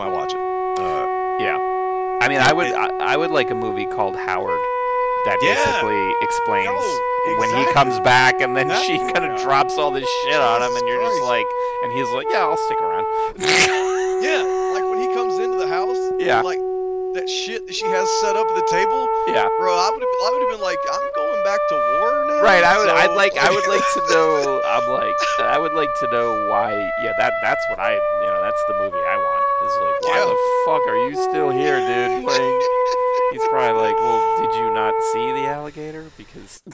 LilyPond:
\new Staff \with { instrumentName = "saxophone" } { \time 4/4 \tempo 4 = 54 fis'1 | b'4 ais'4 b'4 fis'4~ | fis'4 b'2 a'4 | fis'1 |
a'2 b'8 cis''8 d''4~ | d''4 cis''4 d''2 | e''4 d''4 cis''4 b'4 | fis'4 b'4 a'2 | }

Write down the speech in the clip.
I watch it. Uh, Yeah. I mean, Yeah, I would it- I, I would like a movie called Howard that Yeah. basically explains No, when he comes back and then That's she kind of drops all this shit on him and you're just like and he's like, "Yeah, I'll stick around." yeah, like when he comes into the house, Yeah. like that shit that she has set up at the table, yeah. bro. I would have I would have been like, I'm going back to war now. Right, I would So, I'd like I would like to know I'm like I would like to know why yeah, that that's what I you know, that's the movie I want. Is like why Yeah. the fuck are you still here, dude? Like he's probably like, "Well, did you not see the alligator?" Because